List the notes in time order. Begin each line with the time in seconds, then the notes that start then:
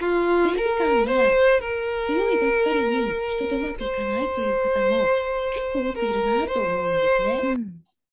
0.00 F4
0.57 A#4
1.06 C5
1.60 A#4
3.79 C5
5.94 A#4
6.47 C5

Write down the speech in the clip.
正義感が強いばっかりに人とうまくいかないという方も結構多くいるなと思うんですね。うん